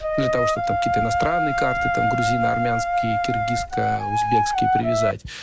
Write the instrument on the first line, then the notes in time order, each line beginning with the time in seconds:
flute
0.00 D#5
0.55 F5
3.69 F#5
3.98 G#5
4.53 F#5
4.82 E5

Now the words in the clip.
для того, чтобы там какие-то иностранные карты, там грузино-армянские, киргизско-узбекские привязать.